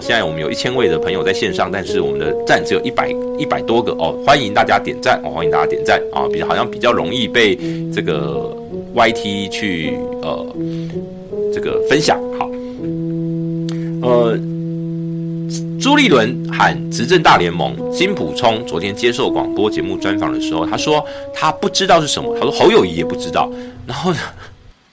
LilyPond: \new Staff \with { instrumentName = "tuba" } { \time 4/4 \tempo 4 = 81 cis'4 ais4 fis8 gis8 ais4 | b2.~ b16 a8.~ | a16 gis4 b4 e4 ais8 fis16~ | fis16 ais4 b4 e8 fis8 gis8 a16~ |
a16 b4 e2~ e8.~ | e1 | b2 e'4 dis'4 | cis'2 ais4 b4 | }